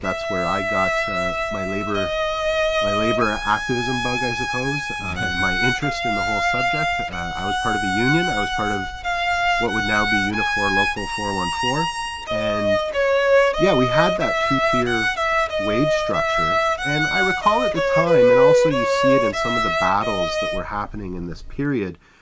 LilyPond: \new Staff \with { instrumentName = "violin" } { \time 4/4 \tempo 4 = 93 e''2. dis''4~ | dis''4 gis''2. | fis''4 f''2 fis''4~ | fis''2 f''4 fis''4 |
gis''4 ais''2 dis''4 | cis''4 dis''4 e''4 fis''8 e''8 | dis''4 e''4 fis''4 dis''8 cis''8 | b'4 cis''4 e''4 dis''4 | }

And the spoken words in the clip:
That's where I got uh, my labor my labor activism bug, I suppose, uh, and my interest in the whole subject. Uh, I was part of a union. I was part of what would now be Unifor Local 414. And yeah, we had that two tier wage structure. And I recall at the time, and also you see it in some of the battles that were happening in this period,